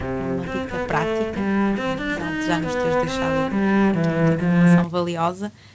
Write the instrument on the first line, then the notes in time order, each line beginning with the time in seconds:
cello
0.00 C3
0.46 C4
0.69 B3
0.89 A3
1.36 G3
1.77 C4
1.98 D4
2.21 D#4
2.63 B3
3.07 C4
3.51 G3
3.94 E3
4.40 F3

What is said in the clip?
uma dica prática, apesar de já nos teres deixado aqui muita informação valiosa,